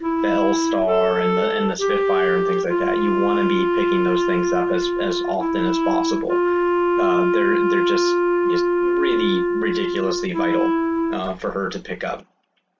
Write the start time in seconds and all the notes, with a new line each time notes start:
0.00 E4
0.85 A4
1.78 G4
2.67 F4
5.37 E4
6.26 F4
10.30 E4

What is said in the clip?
the L Star and the and the Spitfire and things like that. You want to be picking those things up as as often as possible. Uh, they're they're just just really ridiculously vital uh, for her to pick up.